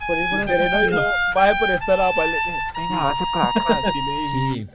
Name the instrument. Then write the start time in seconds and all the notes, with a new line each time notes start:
oboe
0.00 G#5
0.46 G5
0.91 F5
1.35 G5
1.80 A5
2.74 A#5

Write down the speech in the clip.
por ir por El sereno camino. dijo, baje por esta lapa. Le, le- venga, base por acá. Así le dije. Sí.